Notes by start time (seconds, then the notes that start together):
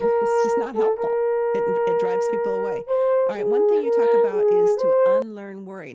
0.00 A#4
0.74 A4
0.97 A#4
2.87 C5
3.35 G#4
3.82 A#4
4.30 G#4
4.77 C5